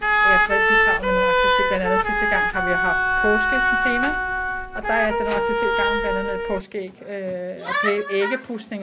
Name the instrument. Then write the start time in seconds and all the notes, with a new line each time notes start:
oboe
0.01 G#4
0.48 A4
1.02 B4
1.83 A4
2.04 G#4
2.53 F#4
4.83 G#4
5.09 A#4